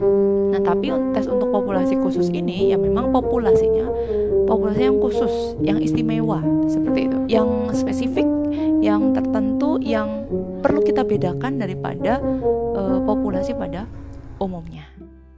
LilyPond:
\new Staff \with { instrumentName = "tuba" } { \time 4/4 \tempo 4 = 140 g2 c'4 b4 | c'4 f4 g4 c'8 ais8 | a4 ais8 gis8 g4 gis4 | ais4 dis2 dis'4 |
c'4 b4 c'4 d'4 | dis'4 c'2 cis'4 | fis4 gis4 cis2 | cis'8 c'8 ais4 c'4 cis'4 | }